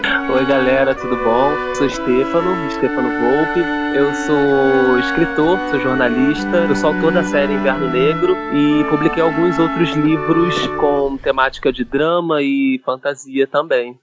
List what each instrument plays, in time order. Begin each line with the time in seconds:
0.00 clarinet C#4, oboe C#5 F#5
0.06 cello A#3
0.95 cello B3, clarinet F#4, oboe B4 D5
1.91 cello C#4, clarinet E4, oboe E5
2.38 oboe A4
2.83 cello D4, clarinet D4, oboe F#5
4.00 cello C#4
4.46 cello B3, clarinet C#4, oboe C#5
4.93 cello A#3
5.42 cello B3, clarinet D4, oboe F#4
5.88 cello A3
6.37 cello G3, oboe B4
6.83 cello F#3
7.27 cello G3, oboe E5
7.76 cello E3
8.23 cello A3, oboe A4
8.68 clarinet C#4, oboe D5
8.96 clarinet B3
9.16 clarinet C#4, oboe E5
10.08 cello D3, clarinet F#4, oboe D5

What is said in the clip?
Oi, galera, tudo bom? Sou Stefano, Stefano Volpe. Eu sou escritor, sou jornalista, eu sou autor da série Inverno Negro e publiquei alguns outros livros com temática de drama e fantasia também.